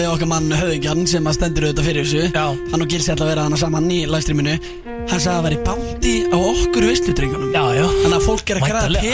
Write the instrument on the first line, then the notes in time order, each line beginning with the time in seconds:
viola
0.00 F4
4.84 A#3
6.01 F4
7.21 G4